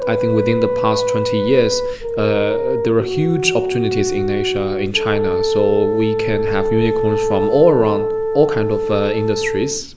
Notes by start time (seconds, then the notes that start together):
0.00 B4
2.01 A#4
2.97 F#4
4.93 A4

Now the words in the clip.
I think within the past 20 years, uh, there are huge opportunities in Asia, in China. So we can have unicorns from all around, all kind of uh, industries,